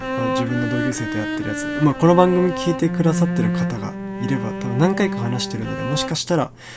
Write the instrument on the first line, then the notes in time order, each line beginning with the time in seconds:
cello
0.00 C4
0.47 D4
0.94 D#4
1.41 D4
1.91 C4
2.82 F3
3.74 G3
5.64 C4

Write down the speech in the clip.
まあ、自分の同級生とやってるやつ、まあ、この番組聞いてくださってる方がいれば多分何回か話してるのでもしかしたら